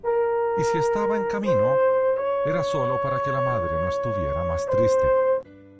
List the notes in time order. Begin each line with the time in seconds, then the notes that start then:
0.03 A#4
1.45 C5
2.17 C#5
4.68 C5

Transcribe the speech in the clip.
Y si estaba en camino, era solo para que la madre no estuviera más triste.